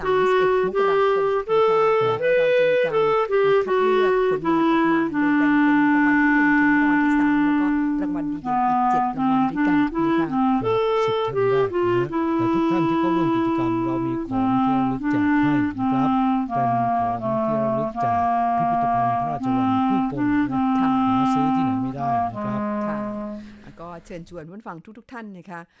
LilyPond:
\new Staff \with { instrumentName = "clarinet" } { \time 4/4 \tempo 4 = 82 fis'4 g'4 a'4 b'4 | a'8 g'8 fis'4 e'4 d'4~ | d'2.~ d'8 b8~ | b8 c'8 d'8 e'8 c'8 a'4 g'8 |
f'8 e'2. c'8~ | c'8 d'4 c'4 ais4 a8~ | a8 ais2 c'4 d'8 | c'2 ais8 gis4. | }